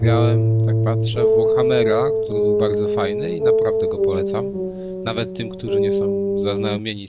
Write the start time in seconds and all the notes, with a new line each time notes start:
0.00 A2
1.14 A3
2.27 G#3
3.39 A3
3.95 G3
4.52 F#3
5.66 G3